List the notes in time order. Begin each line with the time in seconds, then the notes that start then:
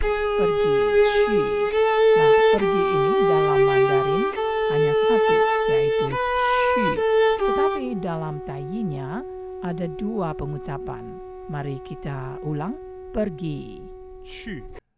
0.02 G#4
1.72 A4
2.60 G4
4.35 A4
6.11 B4
6.96 A4
7.39 G4
7.79 F#4